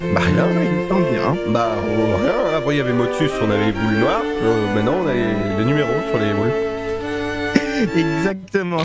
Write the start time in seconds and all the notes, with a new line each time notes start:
0.00 F3 F4 A4 C5
0.87 A3 C5
1.31 A#3 A#4 D5
2.86 B3 G4
3.08 G4
3.27 C4 D#4 D#5
3.50 A4 F5
3.72 C#4 E4 A#4 G5
3.92 A4
4.15 D4 F#5
4.38 C#4
4.57 B3
4.63 B4
4.82 A3
5.02 G3 E5
5.46 A3 C#4 A4
6.97 D4 F#5
7.64 G5
7.84 C#4 E4 A5